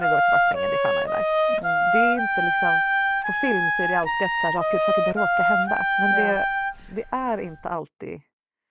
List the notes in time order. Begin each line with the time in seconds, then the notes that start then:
0.00 F5
0.54 C#5
1.06 D#5
1.62 F5
2.16 G5
3.22 G#5
4.04 A#5
4.58 D#5
5.15 F5
5.66 G5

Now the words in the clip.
nu går vi tillbaka till sängen, det är skönare där. Mm. Det är inte liksom, på film så är det alltid att så här, raka- saker bara råkar hända. Men det, Ja. det är inte alltid